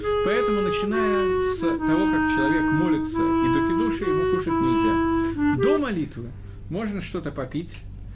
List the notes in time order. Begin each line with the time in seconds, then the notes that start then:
0.00 G#4
0.89 F#4
1.56 E4
1.77 D#4
3.10 E4
3.98 F#4
4.45 E4
5.33 D4
5.57 G4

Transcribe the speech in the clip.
поэтому, начиная с того, как человек молится, и до кидуша ему кушать нельзя. До молитвы можно что-то попить,